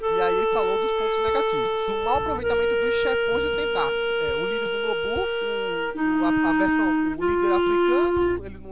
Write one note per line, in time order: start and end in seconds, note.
0.00 2.40 A4
2.41 5.95 A#4
5.95 7.15 D#4
7.18 8.38 F4